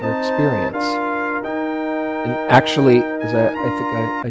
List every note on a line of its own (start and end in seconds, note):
0.00 0.71 C4
0.00 0.72 D#4
0.00 0.71 C5
0.00 0.72 A5
0.71 1.42 D4
0.71 1.43 F4
0.71 4.23 A#4
0.71 1.43 F5
1.43 3.54 D#4
1.43 3.55 D#4
1.43 3.19 G5
3.19 3.54 G#5
3.54 4.23 D4
3.54 4.23 F4
3.54 4.23 A#5